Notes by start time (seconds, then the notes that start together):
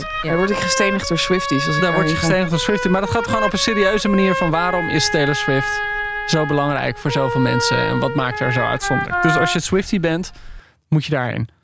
0.00 D#5
0.26 C#5
0.49 C5
1.00 C#5
2.51 B4
3.03 A#4
3.27 C5
3.52 C#5
4.03 C5
4.51 G#4
7.07 A#4
8.29 G#4
8.81 G4
9.10 F4